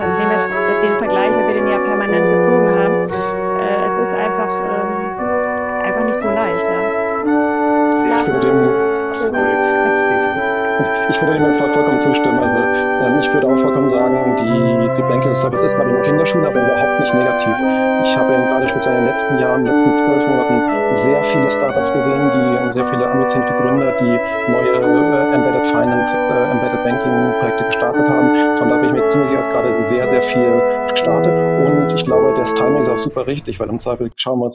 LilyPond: <<
  \new Staff \with { instrumentName = "trumpet" } { \time 4/4 \tempo 4 = 58 cis''4 d''2 cis''4~ | cis''4 d''4 e''4 fis''4~ | fis''4 g''2 fis''4 | g''4 e''2 d''4 |
g''2. fis''4 | e''4 fis''4 d''4 e''4 | fis''4 g''2 fis''4 | e''2. cis''4 | }
  \new Staff \with { instrumentName = "horn" } { \time 4/4 a'8 gis'8 fis'4 gis'4 ais'4~ | ais'4 b'4 a'2~ | a'4 g'4 a'2 | g'2 c''4 b'4 |
d''4 c''4 ais'8 a'4. | b'4 cis''4 b'4. a'8~ | a'4 b'4 a'2~ | a'4 b'4 gis'4 e'4 | }
  \new Staff \with { instrumentName = "trombone" } { \time 4/4 fis'8 e'8 d'8 cis'8 b4 fis'4~ | fis'2 e'4 d'4 | cis'4 d'4 e'4 d'4~ | d'4 c'8 d'8 e'8 f'8 g'4~ |
g'8 f'8 dis'4 e'4 d'4~ | d'4 cis'4 fis'4 e'4 | d'2 e'4 d'4 | cis'4 b2 a4 | }
  \new Staff \with { instrumentName = "tuba" } { \time 4/4 fis4 b4 f4 fis4~ | fis4 b4 cis'4 d'4 | a4 b4 cis'4 d'4 | b4 c'4 c4 g4 |
b4 c'4 cis'4 d'4 | gis4 ais4 b4 cis'4 | d'4 b4 cis'4 d'4 | a4 gis4 e4 a4 | }
>>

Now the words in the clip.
Also ich nehme jetzt ja. den Vergleich, weil wir den ja permanent gezogen haben. Äh, es ist einfach, ähm, einfach nicht so leicht, ja. Ich würde dem, Entschuldigung. Ich würde dem voll, vollkommen zustimmen. Also ähm, ich würde auch vollkommen sagen, die, die Banking Service ist gerade in den Kinderschuhen, aber überhaupt nicht negativ. Ich habe gerade speziell in den letzten Jahren, letzten zwölf Monaten sehr viele Startups gesehen, die ähm, sehr viele ambitionierte Gründer, die neue äh, Embedded Finance, äh, Embedded Banking Projekte gestartet haben. Von da bin ich mir ziemlich sicher, dass gerade sehr, sehr viel startet. Und ich glaube, das Timing ist auch super richtig, weil im Zweifel schauen wir uns